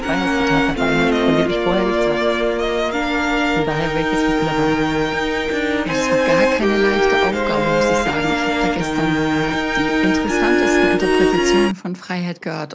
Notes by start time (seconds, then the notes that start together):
0.00 A#3 C#4 A#4 F#5
0.74 A3 C4 F4 F5
1.11 D#5
1.46 A#3 D5
2.58 D#5
2.91 D4 A#4 F5
3.66 D#4 G5
4.41 D#3
5.12 D#4
5.52 D4
5.86 C4 C5 G#5
6.59 A#3 G4 G5
7.32 G#3 C5 F5
8.05 A#3 D4 A#4
8.79 D#3 D#4 G5
9.53 D#4
10.27 D4 F4 G#5
10.98 D#4 F#4 A#5
11.33 C#4 F4